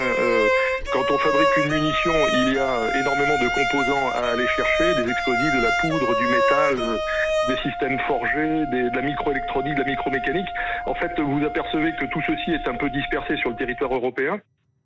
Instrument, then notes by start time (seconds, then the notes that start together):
violin
0.00 C5
0.86 C#5
1.69 D#5
2.54 F5
4.21 D#5
5.07 F5
5.90 C#5
6.77 D#5
7.61 F5